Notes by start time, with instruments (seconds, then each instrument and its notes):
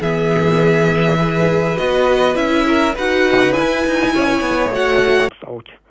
0.00 cello E3, viola B3, violin G#4 E5
1.17 viola G#4, violin B4
1.76 cello B3, viola F#4, violin D#5
2.34 cello C#4, viola E4, violin E5
2.67 violin A#4
2.94 cello D#4, viola F#4, violin B4 F#5
3.53 viola E4, cello E4, violin G#5
3.86 cello D#4
4.14 cello C#4, violin C#5
4.40 cello B3
4.69 cello A3, viola F#4, violin F#5